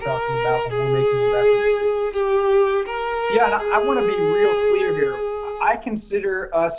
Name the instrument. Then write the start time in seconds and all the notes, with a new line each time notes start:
violin
0.00 A#4
0.70 G#4
2.13 G4
2.86 A#4
3.58 G#4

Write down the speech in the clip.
talking about when we're making investment decisions. Yeah, and I, I want to be real clear here. I consider us